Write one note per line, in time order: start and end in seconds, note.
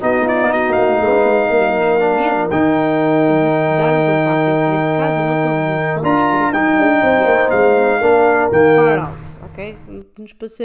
0.00 0.77 B3
0.00 1.99 D#4
0.00 0.23 F#4
0.00 0.27 D#5
0.23 0.48 F4
0.23 0.52 D5
0.52 1.02 F#4
0.52 0.72 D#5
0.72 1.00 A#3
0.72 2.47 F5
1.00 1.50 G#3
1.00 1.49 B4
1.49 2.50 A#3
1.49 6.99 A#4
1.99 2.49 D4
2.50 6.01 D#3
2.50 6.02 D#4
2.50 6.00 G5
6.03 6.52 D4
6.03 6.53 F4
6.03 6.52 A#5
6.52 6.77 D#4
6.52 8.01 D#4
6.52 7.49 G5
6.77 7.02 D4
7.02 7.25 C4
7.02 8.00 C5
7.25 7.50 A#3
7.49 8.00 G#3
7.49 8.49 F5
8.00 8.50 A#3
8.00 8.51 D4
8.00 9.00 A#4
8.51 9.01 D#3
8.51 9.01 A#3
8.51 9.01 G5